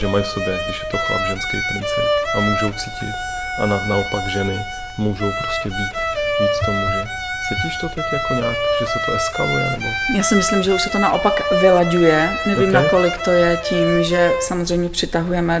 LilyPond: \new Staff \with { instrumentName = "violin" } { \time 4/4 \tempo 4 = 132 dis''2 e''4 fis''4 | d''4 e''4 fis''2~ | fis''2.~ fis''8 e''8~ | e''8 fis''8 e''8 d''4 e''4 fis''8~ |
fis''4. e''4 d''4 e''8~ | e''8 f''4 g''4 e''4 f''8 | e''8 d''4. e''2 | d''8 e''16 f''16 e''4 d''4 c''4 | }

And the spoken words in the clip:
že mají v sobě, když je to chlap, ženský princip a můžou cítit a na, naopak ženy můžou prostě být víc to muži. Cítíš to teď jako nějak, že se to eskaluje? Nebo? Já si myslím, že už se to naopak vylaďuje. Nevím, okay. nakolik to je tím, že samozřejmě přitahujeme